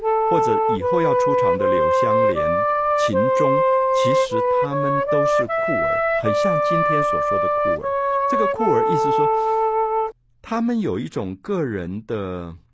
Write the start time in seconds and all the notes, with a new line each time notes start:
0.00 A4
0.79 B4
1.57 C5
2.33 D5
3.11 C5
4.29 B4
4.68 C#5
5.05 D5
5.47 E5
6.23 D5
7.79 C#5
8.54 A4